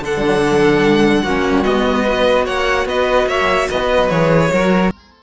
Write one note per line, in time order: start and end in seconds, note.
0.00 1.22 D3
0.00 1.26 D4
0.00 1.22 A4
0.00 1.63 F#5
1.22 1.64 A#3
1.22 1.64 C#4
1.22 2.04 F#4
1.63 2.05 B3
1.63 2.48 B3
1.63 2.44 D#5
2.04 4.10 F#4
2.04 2.44 B4
2.45 2.85 A#3
2.45 2.86 C#5
2.45 2.87 F#5
2.85 3.26 B3
2.85 3.27 B4
2.85 3.27 D#5
3.27 3.68 A#3
3.27 3.68 C#5
3.27 3.68 E5
3.70 4.09 B3
3.70 4.51 B4
3.70 4.09 D#5
4.09 4.50 E3
4.09 4.51 G#4
4.09 4.91 C#5
4.53 4.91 F#3
4.53 4.91 F#4
4.53 4.91 A#4